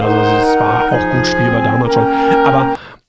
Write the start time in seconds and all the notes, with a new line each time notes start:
0.00 D#3 D#4 C5 F#5
0.47 A#4
0.89 F3 G#4 G#5
1.42 C4
1.83 A#3 C#4 A#4 G5